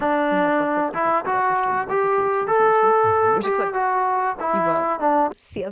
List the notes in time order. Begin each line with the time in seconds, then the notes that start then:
0.00 D4
0.93 E4
1.25 F#4
1.89 G4
2.47 A4
3.43 G4
3.73 F#4
4.39 E4
4.99 D4